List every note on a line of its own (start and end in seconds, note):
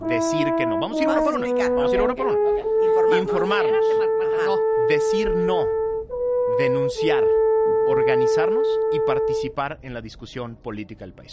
0.01 0.88 E4
0.90 1.30 D#4
1.30 2.17 B3
2.17 2.60 G#4
2.61 3.25 A4
3.25 3.46 G#4
3.46 6.07 A4
6.09 6.95 B4
6.95 9.55 A4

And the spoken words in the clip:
decir que no. Vamos a ir Vas una por a una. explicar. Vamos a ir una ok, por una. ok. Informarnos. Informarnos. Espérate, Marta, no. Decir no. Denunciar. Organizarnos y participar en la discusión política del país.